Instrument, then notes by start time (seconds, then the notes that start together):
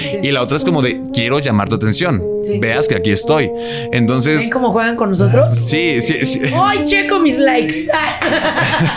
tuba
0.00 C#4
0.58 C4
1.09 C#4
1.65 C#3
2.16 G#3
2.71 A3
3.21 A#3
5.16 A#2
5.69 A#3
6.21 C4
6.75 D4
7.28 D#4